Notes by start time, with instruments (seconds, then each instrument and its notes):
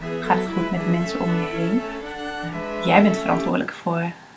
0.00 cello E3, viola B3, violin G#4 E5
0.24 cello F#3, violin A4
0.47 cello G#3, viola E4, violin B4
0.74 cello E3, viola D4, violin G#4
0.99 cello A3, viola C#4, violin A4
1.25 cello B3, viola D4
1.50 cello C#4, viola E4
1.77 cello A3, viola C#4
2.00 cello D4, viola D4, violin F#5
2.52 cello G#3, violin B4 E5
2.99 cello A3, viola C#4, violin A4
3.28 violin G4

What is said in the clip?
Gaat het goed met de mensen om je heen? Eh, jij bent verantwoordelijk voor